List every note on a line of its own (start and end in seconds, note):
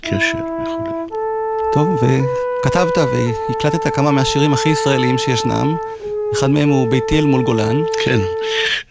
0.03 1.10 E4
1.10 2.18 A4
2.18 3.26 B4
3.26 5.99 A4
6.00 6.53 G#4
6.53 8.71 A4